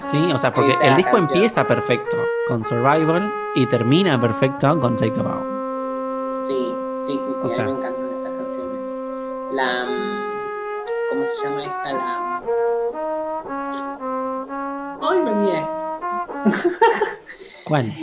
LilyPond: \new Staff \with { instrumentName = "trombone" } { \time 4/4 \tempo 4 = 116 cis'4 f'4 fis'4 gis'4 | ais'4 gis'2. | cis'4 c'2.~ | c'1~ |
c'2. gis'4~ | gis'4 ais'4 gis'8 fis'8 f'4 | ais4 dis'4 cis'4 c'4 | cis'4 dis'2 f'8 cis'8 | }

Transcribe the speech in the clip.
Sí, o sea, porque el disco canción. empieza perfecto con Survival y termina perfecto con Take a Bow. Sí, sí, sí, sí. O a sea. mí me encantan esas canciones. La. mm, ¿Cómo se llama esta? La. mm, Ay, me olvidé. ¿Cuál?